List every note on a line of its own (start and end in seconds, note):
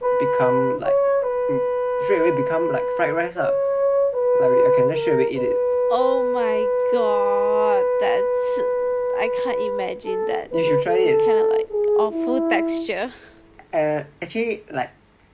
0.01 0.81 B4
0.83 1.22 C#5
1.22 3.34 B4
3.35 4.13 C#5
4.13 4.93 B4
4.93 5.33 A#4
5.34 10.04 B4
10.04 10.44 A4
10.51 10.86 B4
10.86 11.66 A4
11.69 12.10 G#4
12.10 12.90 E4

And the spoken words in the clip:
become like mm, straight away become like fried rice lah. Like I can just straight away eat it. Oh my god, that's I can't imagine that. You should try it. Kind of like awful texture. Uh, actually like